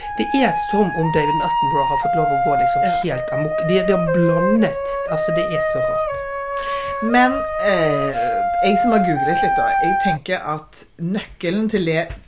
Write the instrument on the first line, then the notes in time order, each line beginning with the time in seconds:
flute
0.00 G#5
1.02 A#5
2.02 F5
3.06 D#5
4.06 C5
4.58 C#5
5.07 D#5
6.07 C#5
7.09 D#5
8.12 F5
9.14 G5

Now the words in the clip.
Det er som om David Attenborough har fått lov å gå liksom helt amok. De, de har blandet Altså, det er så rart. Men eh, jeg som har googlet litt, da, jeg tenker at nøkkelen til det